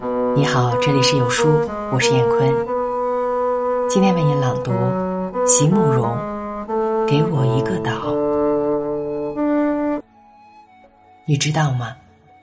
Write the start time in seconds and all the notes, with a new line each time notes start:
0.00 B2
0.68 B3
1.36 A#3
1.66 G#3
2.00 A#3
2.65 B3
4.68 F#3
5.32 B3
5.70 A3
6.00 G#3
6.66 A3
7.32 A2
8.01 D3
9.34 D4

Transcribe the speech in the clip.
你好，这里是有书，我是燕坤。今天为您朗读席慕容《给我一个岛》。你知道吗？